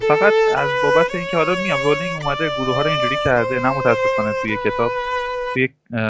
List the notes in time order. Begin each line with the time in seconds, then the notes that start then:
0.01 A4
0.56 B4
1.08 C#5
2.21 D5
3.36 C5
4.48 B4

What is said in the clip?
فقط از بابت اینکه حالا میام رولینگ اومده گروه ها رو اینجوری کرده نه متاسفانه توی کتاب توی